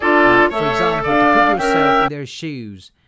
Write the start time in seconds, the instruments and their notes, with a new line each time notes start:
0.00 bassoon D4, clarinet F4, oboe A4, flute D5
0.49 bassoon A3, clarinet A4, oboe C#5, flute E5
1.03 bassoon D4, oboe D5, flute F5
1.57 bassoon C#4, clarinet A#4, oboe E5, flute G5